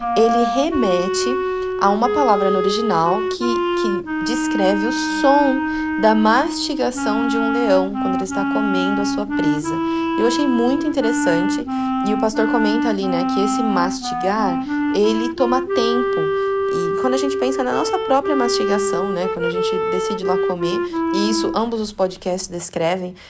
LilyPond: \new Staff \with { instrumentName = "clarinet" } { \time 4/4 \tempo 4 = 89 ais4 fis'2 gis'4~ | gis'8 fis'8 f'4 dis'2~ | dis'2~ dis'16 cis'4. c'16~ | c'16 cis'4. d'8 e'4.~ e'16~ |
e'16 d'4 c'4 d'4 c'8.~ | c'8. b8 c'8 d'8 e'8 f'8 g'8.~ | g'2~ g'16 a'8. g'4~ | g'8 a'16 ais'16 a'4 g'8 f'8 e'4 | }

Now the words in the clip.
ele remete Há uma palavra no original que, que descreve o som da mastigação de um leão quando ele está comendo a sua presa. Eu achei muito interessante e o pastor comenta ali, né, que esse mastigar, ele toma tempo. E quando a gente pensa na nossa própria mastigação, né, quando a gente decide lá comer, e isso ambos os podcasts descrevem,